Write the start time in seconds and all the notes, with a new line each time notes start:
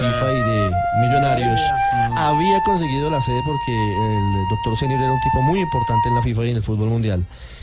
0.00 D#5
0.70 F5
1.39 G5
2.09 A5
2.81 A#5
4.84 A5
5.55 A#5